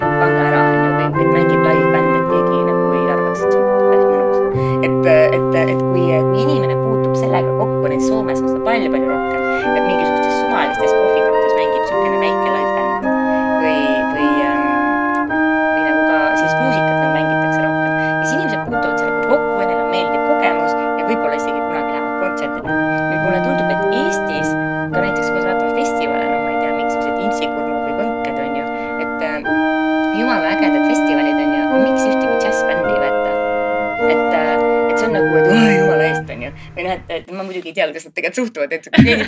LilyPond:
<<
  \new Staff \with { instrumentName = "trumpet" } { \time 4/4 \tempo 4 = 53 a'4 c''4 d''2 | e''1 | f''8 g''4. ais''4. gis''8~ | gis''4. g''2~ g''8~ |
g''8 f''2.~ f''8 | g''2 f''2~ | f''2 g''2~ | g''4 f''2 g''4 | }
  \new Staff \with { instrumentName = "horn" } { \time 4/4 f'4 g'4 a'4 g'4~ | g'1~ | g'4. c''4 d''4 dis''8~ | dis''8 ais'2.~ ais'8~ |
ais'1~ | ais'1~ | ais'1 | c''2 ais'2 | }
  \new Staff \with { instrumentName = "trombone" } { \time 4/4 d'4 c'2 b4 | c'1~ | c'8 d'4 dis'4 f'4 dis'8~ | dis'8 f'4 dis'2~ dis'8~ |
dis'8 d'2.~ d'8 | dis'2 d'2~ | d'2 dis'2~ | dis'2 d'4 ais4 | }
  \new Staff \with { instrumentName = "tuba" } { \time 4/4 d4 e4 f4 g4 | c2. c'4~ | c'8 b4 a4 g4 c'8~ | c'8 d'4 dis'4 dis4.~ |
dis8 ais2.~ ais8 | dis8 f8 g8 dis8 ais2~ | ais2 dis'4 d'4 | c'8 ais8 gis4 ais4 dis4 | }
>>